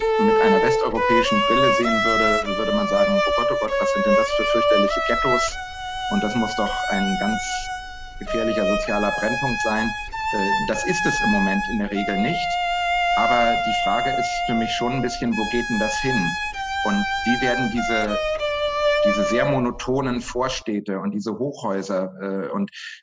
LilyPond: \new Staff \with { instrumentName = "violin" } { \time 4/4 \tempo 4 = 98 a'4. b'8 cis''4 e''4 | d''2 cis''4 d''4 | e''4 fis''2.~ | fis''4. dis''4 gis''4.~ |
gis''8 a''4 gis''2 f''8~ | f''1~ | f''4 gis''2 g''4~ | g''4 f''8 dis''8 d''2 | }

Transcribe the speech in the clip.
mit einer westeuropäischen Brille sehen würde, würde man sagen, oh Gott, oh Gott, was sind denn das für fürchterliche Ghettos? Und das muss doch ein ganz gefährlicher sozialer Brennpunkt sein. Äh, das ist es im Moment in der Regel nicht. Aber die Frage ist für mich schon ein bisschen, wo geht denn das hin? Und wie werden diese diese sehr monotonen Vorstädte und diese Hochhäuser äh, und